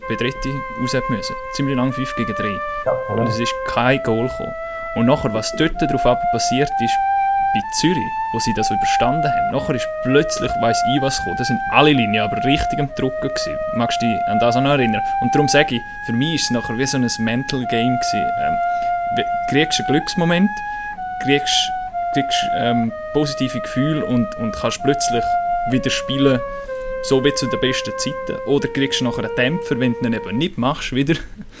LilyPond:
\new Staff \with { instrumentName = "flute" } { \time 4/4 \tempo 4 = 63 c''2 d''4 c''4 | e''2 f''4 g''4 | a''4 g''8 f''8 dis''4 f''8 g''8~ | g''8 f''4 dis''4 f''4 g''8~ |
g''8 gis''2 f''4.~ | f''8 fis''8 gis''4 fis''4 f''4 | dis''2 f''4 cis''4 | c''2 ais'2 | }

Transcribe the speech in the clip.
Pedretti raus müssen, ziemlich lang 5 gegen 3. Ja, Und es ist kein Goal gekommen. Und nachher, was dort darauf aber passiert ist, bei Zürich, wo sie das so überstanden haben, nachher ist plötzlich, weiss ich was gekommen, das sind alle Linien aber richtig am Drucken gewesen. Magst du dich an das auch noch erinnern? Und darum sage ich, für mich ist es nachher wie so ein Mental Game gewesen. Ähm, kriegst einen Glücksmoment, kriegst, kriegst ähm, positive Gefühle und, und kannst plötzlich wieder spielen, so wie zu den besten Zeiten. Oder kriegst du nachher einen Dämpfer, wenn du ihn eben nicht machst, wieder.